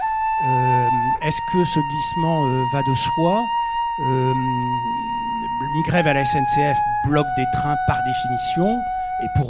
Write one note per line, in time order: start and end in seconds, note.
0.00 1.18 A5
1.19 5.90 A#5
5.91 7.09 G#5
7.09 9.43 F#5